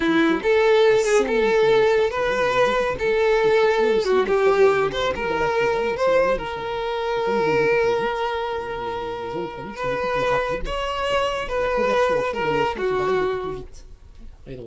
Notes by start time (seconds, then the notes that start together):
0.00 E4
0.42 A4
1.03 G#4
1.27 A4
2.10 B4
2.99 A4
4.04 F#4
4.27 G4
4.92 C5
5.15 A#4
5.96 C5
6.38 A#4
9.75 B4
10.65 C#5
11.48 B4
12.33 A#4
12.77 F#4